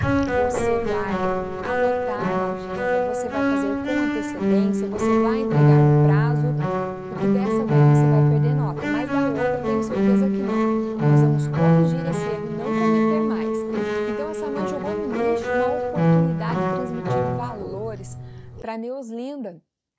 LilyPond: \new Staff \with { instrumentName = "double bass" } { \time 4/4 \tempo 4 = 109 cis'8 b8 ais8 gis8 fis4 b4 | fis4 b4 cis'4 d'4 | g4 a4 d2 | fis4 g8 a8 d2 |
d'8 cis'8 b8 a8 g4 a4 | d4 e4 gis4 a4~ | a4 gis4. fis8 gis8 ais8 | b4 e4 fis4 b,4 | }